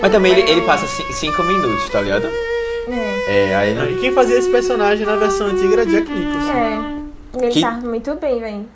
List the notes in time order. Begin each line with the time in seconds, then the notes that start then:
0.00 A4
0.18 B4
0.38 C#5
1.26 D5
1.66 C#5
1.88 B4
2.12 A#4
2.91 B4
3.75 F#4
5.03 G4
5.46 F#4
5.85 E4
6.07 D4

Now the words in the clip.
Mas também ele, ele eu- passa 5 minutos, tá ligado? É. É, aí não... E quem fazia esse personagem na versão antiga era Jack Nicholson. É. Ele Que- tava muito bem, velho.